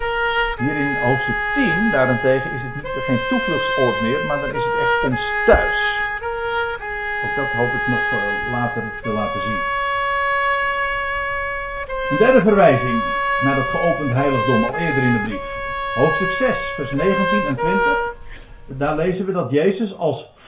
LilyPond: \new Staff \with { instrumentName = "oboe" } { \time 4/4 \tempo 4 = 106 ais'4 gis'2.~ | gis'4 c''2. | ais'4 gis'2 ais'4 | gis'1 |
cis''1~ | cis''4 c''4 cis''2~ | cis''4 c''4 gis'4 cis''4~ | cis''2 c''4 ais'4 | }